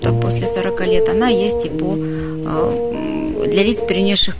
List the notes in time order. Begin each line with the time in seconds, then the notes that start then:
0.01 A#2
0.41 A#3
0.84 A3
1.26 A#3
1.69 D#3
2.54 A#3
2.94 D#4
3.32 G#3
3.76 A#3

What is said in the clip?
там после 40 лет, она есть и по Э, для лиц, перенесших